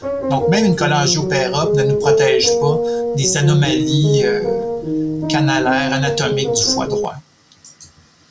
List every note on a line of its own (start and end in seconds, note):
0.02 0.22 C#4
0.22 0.39 C4
0.39 0.79 A#3
0.79 1.19 F3
1.20 1.60 F#3
1.62 2.02 G#3
2.02 2.43 A3
2.43 3.20 A#3
3.20 3.40 F#3
3.41 3.61 F3
3.62 4.02 D#3
4.02 4.43 G#3
4.44 4.82 A#3
4.82 5.21 D#3
5.21 5.62 D#4
5.65 6.04 C4
6.04 6.22 A#3
6.22 6.42 G#3
6.44 6.64 A#3
6.66 6.85 C4
6.85 7.05 G#3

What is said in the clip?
Donc, même une cholangiopérope ne nous protège pas des anomalies euh, canalaires, anatomiques du foie droit.